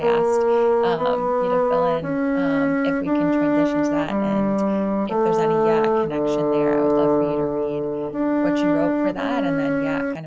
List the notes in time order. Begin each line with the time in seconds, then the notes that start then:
0.00 A#3
0.97 B3
2.02 C#4
3.04 D4
4.09 G3
5.08 A3
6.07 D3
8.12 D4
9.16 C#4